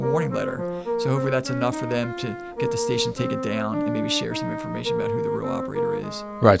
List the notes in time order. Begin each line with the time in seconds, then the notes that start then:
0.00 A#3
0.29 C4
0.56 F3
0.84 A#3
1.14 C4
1.43 C#4
1.70 D#4
2.00 F4
2.55 A#3
3.16 C4
3.70 D4
4.29 D#4
4.83 A#3
5.41 C4
5.74 A#3
6.01 G#3